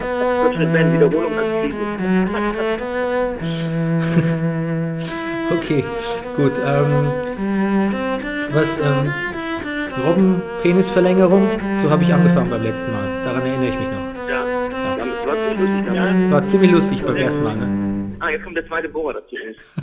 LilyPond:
\new Staff \with { instrumentName = "cello" } { \time 4/4 \tempo 4 = 106 b4 e4 a4 gis8 fis8 | gis8 a8 b4 e2~ | e4 e'4 ais4 b4~ | b4 g4 c'8 d'8 e'8 c'8 |
f'8 e'8 d'8 c'8 ais2 | a8 g8 f4 c'2~ | c'4 b4 c'8 ais8 a8 g8 | fis4 g4 d4 g,4 | }